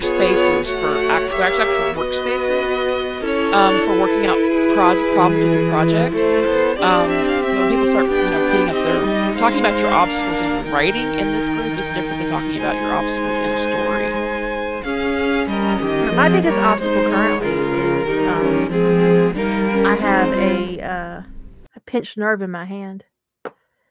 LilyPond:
<<
  \new Staff \with { instrumentName = "violin" } { \time 4/4 \tempo 4 = 93 cis''4 fis''4 e''4 dis''4~ | dis''4 cis''4 b'2~ | b'4. c''4 d''8 e''16 f''16 e''8 | c''8 g''4 dis''4 f''4.~ |
f''8 g''2. gis''8~ | gis''2. f''4 | dis''4. cis''8 c''8 cis''8 ais'4~ | ais'4 gis'4 ais'4 c''4 | }
  \new Staff \with { instrumentName = "violin" } { \time 4/4 gis'4 cis''2 b'4~ | b'4 a'2 gis'4~ | gis'4. a'4 g'4.~ | g'2~ g'8 c''4 ais'8~ |
ais'2.~ ais'8 c''8~ | c''2. gis'4 | ais'8 g'8 gis'8 ais'8 dis'4 f'4 | dis'8 cis'8 c'4 ais4 dis'8 f'8 | }
  \new Staff \with { instrumentName = "viola" } { \time 4/4 f'4 fis'4 g'4 fis'4~ | fis'4 e'2.~ | e'2~ e'8 d'4 c'8~ | c'8 d'4 dis'2 d'8~ |
d'8 dis'2.~ dis'8~ | dis'2. cis'4~ | cis'4 c'8 ais8 gis2 | g4 gis4 dis'8 cis'8 c'4 | }
  \new Staff \with { instrumentName = "cello" } { \time 4/4 b4 a4 ais4 b4~ | b4 cis'8 d'8 e'2 | e4. a8 b8 c'4.~ | c'8 b4 c'8 g8 gis4 ais8~ |
ais8 dis2. gis8~ | gis2. cis'4 | g8 dis8 f8 g8 gis4 cis4 | dis4 f4 g4 gis8 g8 | }
>>